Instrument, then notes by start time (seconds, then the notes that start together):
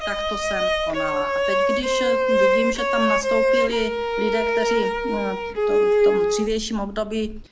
violin
0.00 D#5
0.94 C#5
1.82 C5
2.77 C#5
3.23 C5
3.71 A#4
5.54 G#4